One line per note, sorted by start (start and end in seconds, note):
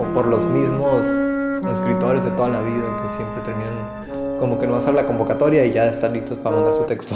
0.00 0.81 G#3
0.81 1.61 C#4
1.61 2.42 F#3
2.44 4.05 G#3
4.05 6.46 C#3
6.46 6.87 D#3